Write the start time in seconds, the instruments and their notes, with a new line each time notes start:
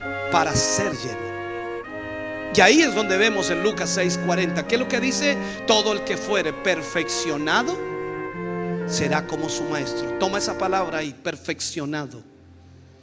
0.00 cello C#4, horn C#4, viola G#4, trumpet F5
0.46 cello C4, horn D#4, trumpet D#5
0.92 cello A#3, horn F4, viola A#4, trumpet C#5
1.83 cello C4, horn D#4, viola G#4, trumpet D#5
2.76 horn C#4, cello C#4, trumpet F5
3.24 trumpet D#5
3.70 cello F3, trumpet C#5
4.61 cello G3, viola A#4, trumpet D#5
5.53 cello A3, horn C4, viola C5
6.42 cello A#3, horn C#4, trumpet C#5
6.93 horn F4, viola A#4
7.38 cello D#3, horn F#4, trumpet C5
8.33 cello F3, horn F4, viola A4
8.78 horn D#4, trumpet A#4
9.22 cello A#2, horn D4, viola F4